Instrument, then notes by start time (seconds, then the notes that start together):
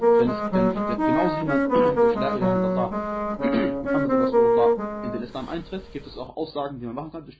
bassoon
0.00 A#3
0.26 G#3
0.51 F#3
0.74 G#3
0.97 D#4
1.46 C#4
1.68 B3
1.95 A#3
2.14 G#3
2.39 F#3
2.90 G#3
3.37 C#3
3.84 C#4
4.08 C4
4.31 A#3
4.76 G#3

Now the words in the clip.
Denn, es, denn, denn genauso wie man durch La ilaha illallah Muhammad Rasulullah in den Islam eintritt, gibt es auch Aussagen, die man machen kann, durch